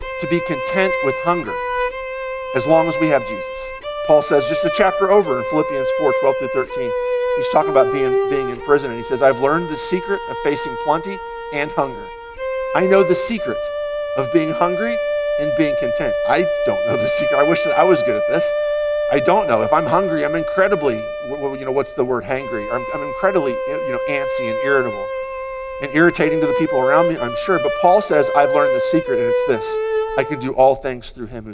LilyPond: \new Staff \with { instrumentName = "violin" } { \time 4/4 \tempo 4 = 63 c''4. b'8 c''2 | d''4. c''4. b'4 | g'4 ais'2.~ | ais'4 c''4 d''2~ |
d''1~ | d''2.~ d''8 c''8~ | c''2.~ c''8 b'8 | c''8 d''4 c''4 b'8 a'4 | }